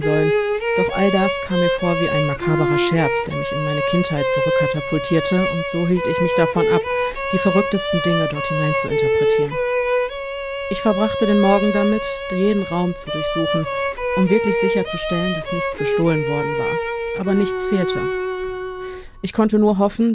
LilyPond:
\new Staff \with { instrumentName = "violin" } { \time 4/4 \tempo 4 = 101 gis'4 ais'8 cis''4 c''8 cis''4 | f'4 ais'8 cis''4. c''4 | cis''2 b'4 a'8 b'8 | cis''4 d''4 cis''4 a'4 |
b'4 cis''2.~ | cis''2 d''4 cis''8 b'8 | ais'4 dis''4 cis''8 gis'8 ais'4~ | ais'4 fis'2. | }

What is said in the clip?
sollen, doch all das kam mir vor wie ein makaberer Scherz, der mich in meine Kindheit zurückkatapultierte, und so hielt ich mich davon ab, die verrücktesten Dinge dort hinein zu interpretieren. Ich verbrachte den Morgen damit, jeden Raum zu durchsuchen, um wirklich sicherzustellen, dass nichts gestohlen worden war. Aber nichts fehlte. Ich konnte nur hoffen,